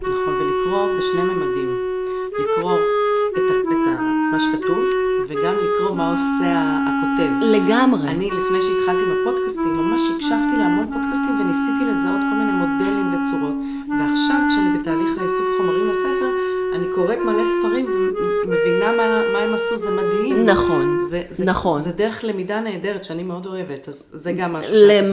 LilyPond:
\new Staff \with { instrumentName = "clarinet" } { \time 4/4 \tempo 4 = 91 fis'2.~ fis'8 gis'16 a'16 | gis'4 fis'8 e'8 dis'4 fis'4 | gis'4 cis'2.~ | cis'8 fis'2 e'4 d'8~ |
d'8 cis'2.~ cis'8~ | cis'4 d'4. e'8 fis'4~ | fis'2 f'4 fis'8 gis'8 | ais'2 gis'8. fis'16 f'4 | }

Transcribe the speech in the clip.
נכון, ולקרוא בשני ממדים. לקרוא את, ה, את ה, מה שכתוב, וגם לקרוא מה עושה הכותב. לגמרי. אני, לפני שהתחלתי עם הפודקאסטים, ממש הקשבתי להמון פודקאסטים וניסיתי לזהות כל מיני מודלים וצורות. ועכשיו, כשאני בתהליך האיסוף חומרים לספר, אני קוראת מלא ספרים ומבינה מה, מה הם עשו, זה מדהים. נכון, זה, זה, נכון. זה דרך למידה נהדרת שאני מאוד אוהבת, אז זה גם משהו שאת עושה.